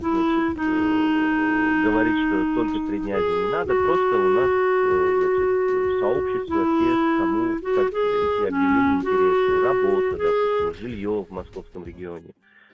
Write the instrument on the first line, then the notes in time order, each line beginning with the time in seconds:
clarinet
0.00 E4
0.55 D#4
3.10 G#4
3.66 F#4
6.47 E4
7.61 F#4
7.91 G#4
8.48 C#4
9.02 F#4
10.16 G#4